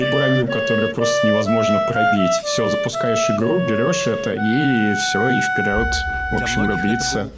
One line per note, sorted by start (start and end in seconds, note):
0.00 0.46 D5
0.47 0.95 C#5
0.98 1.45 D5
1.45 1.93 E5
1.93 2.16 F5
2.16 2.41 E5
2.41 2.90 D5
2.92 3.40 E5
3.40 4.36 C#5
4.36 7.24 F#5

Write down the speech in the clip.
и броню, которую просто невозможно пробить. Все, запускаешь игру, берешь это, и все, и вперед, в общем, рубиться.